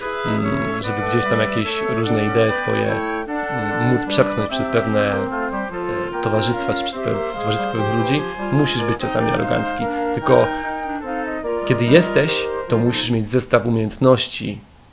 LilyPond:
<<
  \new Staff \with { instrumentName = "flute" } { \time 4/4 \tempo 4 = 147 e''2 fis''4 e''4~ | e''4 fis''4 g''2 | fis''2 d''4 e''4 | c''2. g''4 |
f''4 e''4 f''4 g''4 | gis''2 g''4 f''4~ | f''4 g''2 f''8 dis''8 | d''4 dis''4 c''2 | }
  \new Staff \with { instrumentName = "oboe" } { \time 4/4 b'4 cis''4 d''2 | cis''4 d''2 cis''4 | a'2 b'4 g'4~ | g'4 f'8 g'8 a'4 ais'4~ |
ais'4 c''2.~ | c''4. d''8 dis''8 d''8 c''4 | ais'2. a'4 | ais'2.~ ais'8 a'8 | }
  \new Staff \with { instrumentName = "clarinet" } { \time 4/4 gis'4. a'8 b'2 | a'2 b'4 e'4 | d'2. c'4~ | c'2 f'2~ |
f'4 g'4 gis'4 g'4~ | g'8 f'4. dis'2 | d'4 dis'4. d'8 dis'4 | f'4 dis'8 f'8 g'4 f'8 dis'8 | }
  \new Staff \with { instrumentName = "bassoon" } { \time 4/4 e'8 dis'8 cis'4 b8 a8 g4 | a4 d'8 cis'8 b4 a4 | d'4 d4 g4 c4 | c'8 ais8 a8 g8 f4 ais8 c'8 |
cis'4 c'8 ais8 gis8 g8 f8 e8 | f8 g8 gis8 ais8 c'8 ais8 gis4 | ais4 dis4 dis'4 c'4 | ais8 gis8 g4 dis4 f4 | }
>>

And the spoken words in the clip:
mm, żeby gdzieś tam jakieś różne idee swoje mm, móc przepchnąć przez pewne e, towarzystwa, czy przez towarzystwo pewnych ludzi, musisz być czasami arogancki. Tylko kiedy jesteś, to musisz mieć zestaw umiejętności,